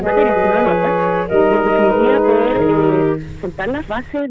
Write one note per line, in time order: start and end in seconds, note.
0.00 0.34 G#3
0.00 1.26 G#4
0.00 1.27 B4
0.00 0.64 D#5
0.34 0.64 F#3
0.64 1.27 F3
0.64 1.27 C#5
1.27 1.92 G3
1.27 3.18 D#4
1.27 2.21 A#4
1.27 1.89 D#5
1.89 2.55 G#3
1.89 2.52 B4
2.21 2.84 G#4
2.56 3.19 D#3
2.56 3.19 A#4
2.84 3.16 G4